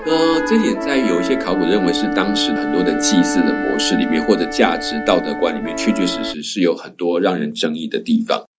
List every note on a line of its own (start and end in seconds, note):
0.00 0.75 B3
0.00 0.71 D4
0.00 0.72 G#4
0.00 0.73 B4
0.71 1.47 C#4
0.71 1.44 E4
0.71 6.33 A4
0.71 1.45 E5
1.46 5.62 D4
1.46 5.61 F#5
5.61 6.34 C#4
5.61 6.34 E4
5.61 6.33 E5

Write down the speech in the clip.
嗯、呃，这点在有一些考古认为是当时很多的祭祀的模式里面，或者价值道德观里面，确确实实是有很多让人争议的地方，